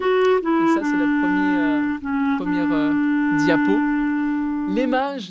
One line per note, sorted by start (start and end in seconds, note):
0.00 0.40 F#4
0.41 0.79 E4
0.79 1.99 D4
2.00 2.40 C#4
2.41 5.00 D4